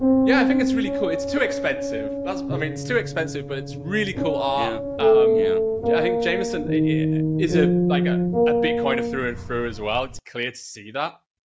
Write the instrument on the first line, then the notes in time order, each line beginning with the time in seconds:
tuba
0.00 C4
0.83 C#4
2.49 C#3
4.17 C#4
4.98 A3
5.82 A#3
6.64 D#3
7.50 F3
8.33 A#3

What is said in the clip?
Yeah, I think it's really cool. It's too expensive. That's, I mean, it's too expensive, but it's really cool art. Yeah. Um, yeah. I think Jameson is a like a, a Bitcoiner through and through as well. It's clear to see that.